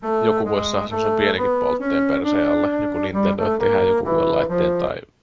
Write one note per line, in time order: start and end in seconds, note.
0.02 0.44 A3
0.44 0.89 G#3
0.90 1.35 A3
1.37 1.79 B3
1.79 2.22 C#4
2.22 3.12 D4
3.13 3.35 G3
3.38 3.59 A3
3.59 4.03 A#3
4.04 4.48 E3
4.48 4.90 F3